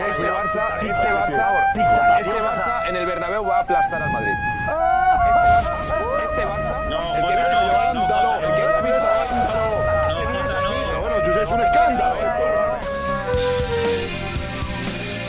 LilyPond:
\new Staff \with { instrumentName = "flute" } { \time 4/4 \tempo 4 = 136 dis''2 f''4 g''4 | f''4 e''2~ e''8. f''16~ | f''16 g''8 gis''2 fis''4 f''16~ | f''8. dis''2.~ dis''16 |
f''2 fis''4 dis''4 | e''4 fis''8 e''8 dis''4 cis''4~ | cis''4 dis''4 f''4 fis''8 e''8 | dis''4 cis''4 b'4 ais'4 | }